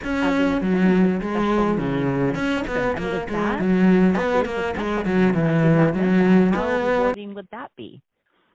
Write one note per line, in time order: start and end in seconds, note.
0.04 0.61 C#4
0.61 1.20 F#3
1.21 1.78 G#3
1.78 2.34 C#3
2.34 2.64 C#4
2.67 2.96 B3
2.97 3.27 A#3
3.28 3.58 G#3
3.58 4.15 F#3
4.15 4.45 B3
4.45 4.74 A#3
4.77 5.05 G#3
5.05 5.34 F#3
5.34 5.93 E3
5.93 6.53 F#3
6.55 7.14 B3